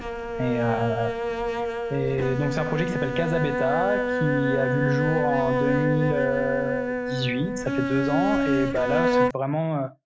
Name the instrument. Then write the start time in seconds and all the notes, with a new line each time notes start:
cello
0.00 A#3
2.21 B3
7.66 C#4
8.76 B3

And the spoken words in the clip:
Et, euh, et donc c'est un projet qui s'appelle Casa Beta, qui a vu le jour en 2018, ça fait deux ans. Et bah là, c'est vraiment, euh,